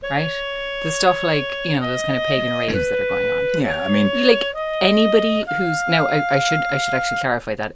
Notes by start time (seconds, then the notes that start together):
0.02 C#5
1.80 D#5
2.71 B4
3.64 C#5
4.54 D#5
5.45 F5